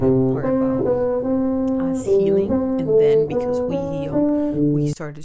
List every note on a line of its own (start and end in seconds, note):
0.00 0.39 C3
0.42 0.83 C4
0.84 1.23 B3
1.23 2.05 C4
2.05 2.47 G3
2.49 2.86 C4
2.86 3.27 A3
3.30 3.69 B3
3.69 4.10 C#4
4.12 4.52 D4
4.52 4.93 D3